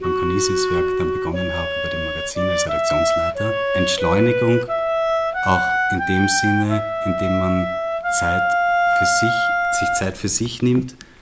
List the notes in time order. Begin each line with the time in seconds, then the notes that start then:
0.00 F#4
1.32 C#5
2.34 D5
2.67 E5
3.35 C#5
3.98 B4
4.67 E5
5.33 F#5
5.98 G5
6.68 E5
8.02 F5